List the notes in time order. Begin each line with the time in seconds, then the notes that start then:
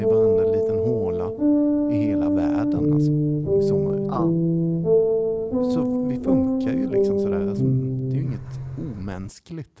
0.00 A3
1.38 D4
2.76 D3
3.45 G3
4.15 E3
4.83 A3
5.51 B3
6.25 C4
6.90 G3
7.57 C3